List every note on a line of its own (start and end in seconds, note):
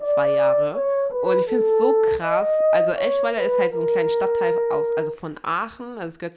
0.00 0.73 D5
0.73 1.10 C#5
1.10 1.47 B4
1.47 2.21 A4
2.22 2.95 D#5
2.95 3.32 C#5
3.35 3.71 B4
3.71 5.19 A#4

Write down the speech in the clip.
zwei Jahre und ich finde es so krass. Also Eschweiler ist halt so ein kleiner Stadtteil aus, also von Aachen. Also es gehört